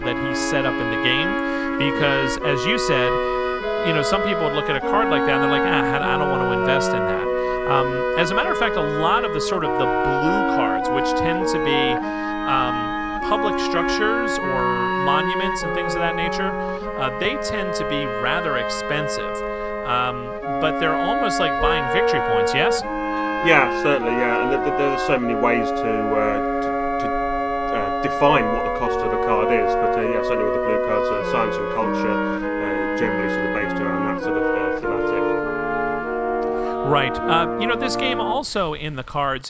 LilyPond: <<
  \new Staff \with { instrumentName = "flute" } { \time 4/4 \tempo 4 = 50 cis''2 dis''4 e''8. gis''16 | fis''4. e''8 dis''2 | fis''4. gis''16 fis''16 gis''2 | ais''4 gis''4 dis''2~ |
dis''4 f''4 fis''4 gis''4 | fis''4 f''2. | fis''8 f''8 dis''4 cis''4 b'4 | cis''8 b'8 ais'8 gis'8 fis'4 f'4 | }
  \new Staff \with { instrumentName = "oboe" } { \time 4/4 gis'4. ais'8 b'2 | cis''4 ais'4 b'2 | ais'4 b'8 cis''8 dis''4 cis''4~ | cis''2 c''2~ |
c''4 cis''2 c''4 | ais'8 c''8 cis''2.~ | cis''4. b'4 ais'8 gis'4~ | gis'8 fis'8 f'4. dis'4 d'8 | }
  \new Staff \with { instrumentName = "clarinet" } { \time 4/4 e'2 fis'4 gis'4 | cis'4 fis'2 gis'4 | fis'8 e'8 dis'2 f'4 | fis'4 gis'2.~ |
gis'2 ais'4 dis'8 f'8 | fis'4 gis'2. | fis'2 gis'8 dis'4. | cis'8 dis'8 f'8 ais2~ ais8 | }
  \new Staff \with { instrumentName = "bassoon" } { \time 4/4 cis4 cis'4 b4 gis4 | ais4 fis4 b4 gis4 | dis'8 cis'8 b8 ais8 gis4 cis'4 | fis4 f8 fis8 gis2~ |
gis4 cis'4 ais4 gis4 | dis'4 cis'2~ cis'8 b8 | ais4 b4 f8 g8 gis8 fis8 | f8 dis8 d4 dis4 ais,4 | }
>>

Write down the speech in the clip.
that he's set up in the game because, as you said, you know, some people would look at a card like that and they're like, ah, I don't want to invest in that. Um, as a matter of fact, a lot of the sort of the blue cards, which tend to be um, public structures or monuments and things of that nature, uh, they tend to be rather expensive. Um, but they're almost like buying victory points, yes? Yeah, certainly. Yeah, and th- th- there's so many ways to uh, to, to uh, define what the cost of a card is. But uh, yeah, certainly with the blue cards, uh, science and culture uh, generally sort of based around that sort of uh, thematic. Right. Uh, you know, this game also in the cards